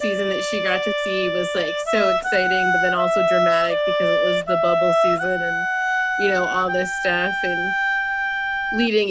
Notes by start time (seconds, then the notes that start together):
0.00 D5
1.85 E5
2.23 F#5
2.96 E5
3.69 D5
4.46 E5
5.18 F#5
6.66 G5